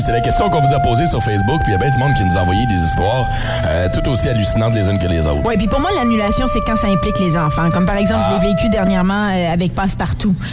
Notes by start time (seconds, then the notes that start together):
0.00 F5
1.15 G5
3.41 E5
5.65 D5
7.92 E5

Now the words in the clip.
C'est la question qu'on vous a posée sur Facebook, puis il y a bien du monde qui nous a envoyé des histoires euh, tout aussi hallucinantes les unes que les autres. Oui, puis pour moi, l'annulation, c'est quand ça implique les enfants. Comme par exemple, je l'ai vécu dernièrement euh, avec Passepartout